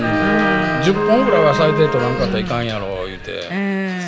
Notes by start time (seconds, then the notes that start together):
0.00 D#3 A#3 G4 D#5
0.93 G#3 D#4 C5
1.83 A#3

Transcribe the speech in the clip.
うん。10本ぐらいは最低取らんかったらいかんやろ言うて、